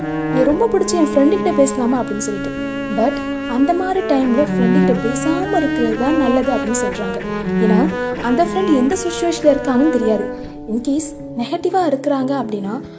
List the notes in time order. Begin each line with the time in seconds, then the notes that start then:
0.00 D#3
0.50 G#3
1.95 C#4
3.94 A3
4.25 G#3
4.47 F#3
4.95 C#4
5.43 D#4
5.95 C4
6.43 C#4
6.67 B3
6.94 A#3
7.22 G#3
7.45 F#3
7.90 B3
8.21 A#3
8.41 G#3
8.93 A#3
9.44 B3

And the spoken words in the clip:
என் ரொம்ப பிடிச்ச என் ஃப்ரெண்டுக்கிட்ட பேசலாமா? அப்படின்னு சொல்லிட்டு. பட் அந்த மாதிரி டைமில் ஃப்ரெண்டுக்கிட்ட பேசாமல் இருக்கிறது தான் நல்லது அப்படின்னு சொல்கிறாங்க ஏன்னா அந்த ஃப்ரெண்ட் எந்த சுச்சுவேஷனில் இருக்காங்கன்னு தெரியாது. இன்கேஸ் நெகட்டிவாக இருக்கிறாங்க அப்படின்னா